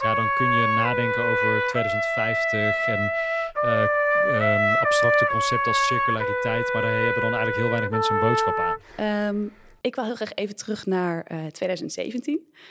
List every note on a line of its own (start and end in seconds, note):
0.00 0.84 C#5
0.84 1.72 B4
1.74 3.51 E5
3.55 4.40 D5
4.40 4.84 E5
4.84 5.28 D5
5.28 6.16 C#5
6.19 7.91 B4
7.91 8.80 A4